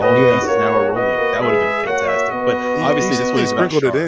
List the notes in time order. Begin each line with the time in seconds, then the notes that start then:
0.00 B3 F#4 B4 D#5
0.45 A#3 C#5
0.92 B3 B4 D#5
1.17 A#3
1.38 G#3 G#4 E5
1.85 A#3 F#4 C#5 F#5
2.08 E5
2.30 B3 B4 D#5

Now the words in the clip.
all the Yeah. pieces now are rolling, that would have been fantastic. But You- obviously, you this see one they is about sprinkled it Char.